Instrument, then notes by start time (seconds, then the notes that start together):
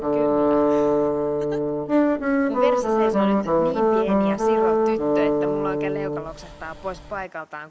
bassoon
0.00 D3
1.87 D4
2.19 C#4
2.53 B3
2.82 A3
3.12 G3
3.45 E3
3.73 A3
4.06 G3
4.37 A3
4.97 D3